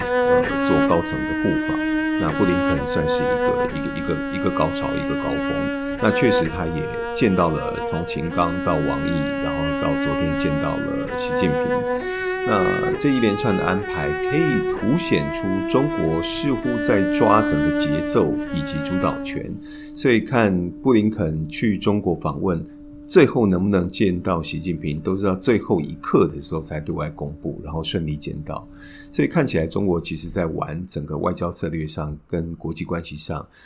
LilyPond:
\new Staff \with { instrumentName = "cello" } { \time 4/4 \tempo 4 = 65 b8 cis'8 dis'4. cis'8 b4 | cis'2~ cis'8 b8 ais4~ | ais4 cis'2. | b4 fis'4 gis'4 fis'4 |
e'2 d'2 | cis'4 d'2.~ | d'1~ | d'1 | }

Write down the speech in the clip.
呃做高层的互访。那布林肯算是一个一个一个一个高潮，一个高峰。那确实，他也见到了从秦刚到王毅，然后到昨天见到了习近平。那这一连串的安排，可以凸显出中国似乎在抓整个节奏以及主导权。所以看布林肯去中国访问，最后能不能见到习近平，都是到最后一刻的时候才对外公布，然后顺利见到。所以看起来，中国其实在玩整个外交策略上跟国际关系上，